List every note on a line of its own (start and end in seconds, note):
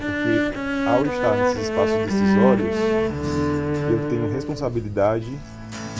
0.00 0.51 D4
0.55 1.05 C#4
1.05 1.56 B3
1.56 2.07 A3
2.09 2.58 G3
2.58 3.09 A3
3.09 4.63 D3